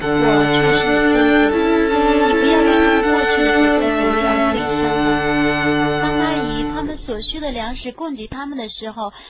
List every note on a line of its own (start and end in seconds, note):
0.00 0.76 D3
0.00 1.52 D4
0.00 6.84 A4
0.00 1.13 F#5
0.76 1.52 D4
1.13 1.49 G5
1.49 3.03 C#4
1.49 1.90 E4
1.49 2.63 A5
1.91 2.29 D4
2.31 3.03 E4
2.66 3.02 G5
3.02 4.17 D4
3.02 3.79 D4
3.02 3.78 F#5
3.79 4.55 A3
3.79 4.55 E5
4.18 4.56 C#4
4.55 6.85 D3
4.55 6.84 D4
4.55 6.83 F#5